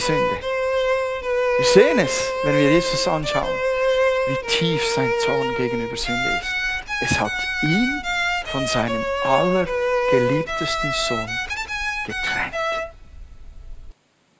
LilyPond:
\new Staff \with { instrumentName = "violin" } { \time 4/4 \tempo 4 = 149 b'4 c''2 b'4~ | b'4 c''2. | d''8 c''2~ c''8 ais'4~ | ais'2. f''4 |
fis''4 gis''4 fis''2 | f''4 dis''4 cis''2 | b'2 e''2 | fis''8 gis''16 a''16 gis''4 fis''4 e''4 | }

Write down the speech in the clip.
Sünde. Wir sehen es, wenn wir Jesus anschauen, wie tief sein Zorn gegenüber Sünde ist. Es hat ihn von seinem allergeliebtesten Sohn getrennt.